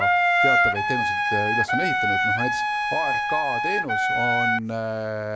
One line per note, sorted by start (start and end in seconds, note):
0.00 0.73 F5
0.74 1.66 G#5
1.68 2.38 F#5
2.38 3.84 G#5
3.88 4.59 F#5